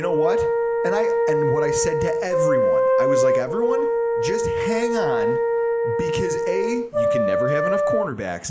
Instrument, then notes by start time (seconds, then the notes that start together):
horn
0.00 A#4
2.29 C5
3.46 A#4
6.92 D5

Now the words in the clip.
know what? And I and what I said to everyone, I was like, everyone, just hang on because A, you can never have enough cornerbacks.